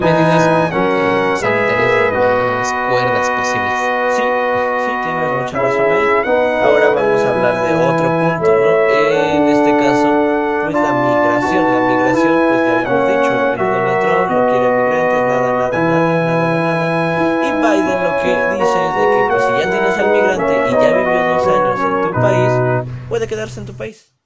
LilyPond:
<<
  \new Staff \with { instrumentName = "trumpet" } { \time 4/4 \tempo 4 = 84 gis''4 fis''4 e''4 dis''4~ | dis''2.~ dis''8. e''16~ | e''8. fis''4 gis''2 e''16~ | e''8. fis''2~ fis''16 a''4~ |
a''4 gis''4 fis''4 e''4 | dis''2 gis''2~ | gis''2 ais''4 fis''4~ | fis''8 e''8 dis''4 cis''4 b'4 | }
  \new Staff \with { instrumentName = "horn" } { \time 4/4 b'4 ais'4 b'2~ | b'2.~ b'8. gis'16~ | gis'8. b'2. cis''16~ | cis''4 a'2 d''4 |
b'2 cis''4 ais'4 | b'1~ | b'4 cis''4. b'8 cis''8 ais'8 | b'8 cis''4 b'4 ais'8 fis'4 | }
  \new Staff \with { instrumentName = "trombone" } { \time 4/4 dis'4 cis'4 gis'4 fis'4~ | fis'2.~ fis'8. e'16~ | e'8. dis'4 e'2~ e'16~ | e'8. d'2~ d'16 f'4 |
fis'4 e'4 cis'4 fis'4~ | fis'2 e'2~ | e'2 fis'4. e'8 | dis'8 cis'8 dis'16 e'16 fis'4 cis'8 dis'4 | }
  \new Staff \with { instrumentName = "tuba" } { \time 4/4 e4 fis4 gis8 ais8 b4~ | b2.~ b8. cis'16~ | cis'8. b8 a8 gis8 fis8 e4 a16~ | a4 d'2. |
dis'4 e'4 ais4 fis4 | b2 e2 | e'8 dis'8 cis'8 b8 ais8 gis8 ais8 fis8 | gis8 ais8 b4 fis4 b,4 | }
>>